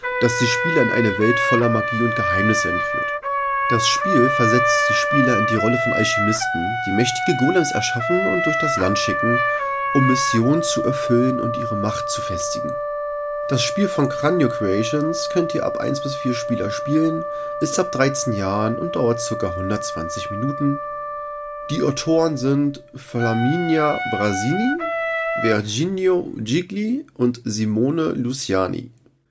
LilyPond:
\new Staff \with { instrumentName = "trumpet" } { \time 4/4 \tempo 4 = 75 b'4. cis''8 d''2 | cis''4 d''2 e''4 | fis''2 e''4 d''4 | cis''4 d''2.~ |
d''1~ | d''1~ | d''1~ | d''4 fis''2 e''4 | }